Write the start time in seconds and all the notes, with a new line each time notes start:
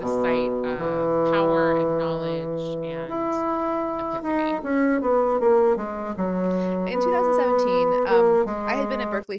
0.00 B2
0.78 E3
3.08 E4
4.22 D#4
4.63 C#4
5.01 B3
5.40 A#3
5.76 G#3
6.16 F#3
6.92 B3
8.08 A#3
8.45 G#3